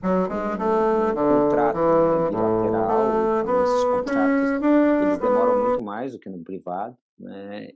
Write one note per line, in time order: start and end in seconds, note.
0.02 0.28 F#3
0.28 0.57 G#3
0.58 1.14 A3
1.14 1.72 D3
1.73 2.31 E3
2.31 2.87 A2
2.87 3.45 A3
3.45 4.03 B3
4.05 4.60 C#4
4.60 5.18 D4
5.20 5.77 B3